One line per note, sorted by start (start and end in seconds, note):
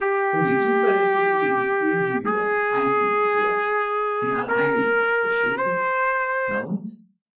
0.00 2.22 G4
2.24 4.46 G#4
4.47 5.57 A#4
5.57 6.66 C5